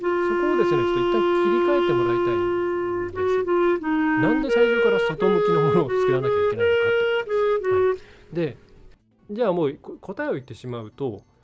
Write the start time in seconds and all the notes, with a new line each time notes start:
0.00 F4
3.12 F#4
3.44 F4
3.79 D#4
4.45 A#4
5.17 G#4
5.85 F#4
6.18 G#4
6.56 A#4
7.26 G#4
7.60 F#4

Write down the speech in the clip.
そこをですねちょっと一旦切り替えてもらいたいんですよ。なんで最初から外向きのものを作らなきゃいけないのかってことです。はい、でじゃあもう答えを言ってしまうと